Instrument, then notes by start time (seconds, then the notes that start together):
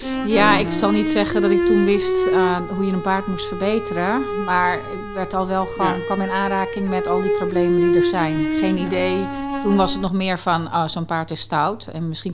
viola
0.01 C4
0.30 C#4
0.67 D#4
1.29 F4
1.90 F#4
2.54 G#4
5.61 A#4
6.86 G#4
7.52 F4
8.15 D#4
8.76 C#4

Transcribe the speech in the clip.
Ja, ik zal niet zeggen dat ik toen wist hoe je een paard moest verbeteren. Maar ik werd al wel gewoon, ja. kwam in aanraking met al die problemen die er zijn. Geen idee toen was het nog meer van, oh, zo'n paard is stout en misschien